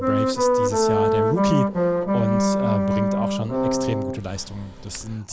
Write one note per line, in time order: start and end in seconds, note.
0.00 0.34 C4
0.35 0.70 B3
0.70 1.34 A3
1.34 1.69 G3
1.74 2.06 F3
2.06 3.44 G3
3.48 4.17 C3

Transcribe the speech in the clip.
Braves ist dieses Jahr der Rookie und äh, bringt auch schon extrem gute Leistungen. Das sind